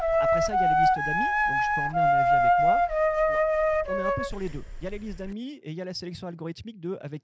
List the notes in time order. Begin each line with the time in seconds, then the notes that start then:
0.00 E5
0.49 F#5
0.95 G#5
1.92 F5
2.88 D#5
3.85 C#5